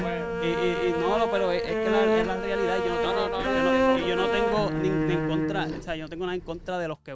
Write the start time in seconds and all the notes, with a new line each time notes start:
0.00 A#3
1.68 A3
2.25 A#3
3.43 C4
3.99 A#3
4.57 D#3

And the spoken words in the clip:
bueno. Y, y, y no, no, pero es, que la, es la realidad y yo no tengo, no, no, yo yo no- y yo no dices, tengo claro. ni, ni en contra, o sea, yo no tengo nada en contra de los que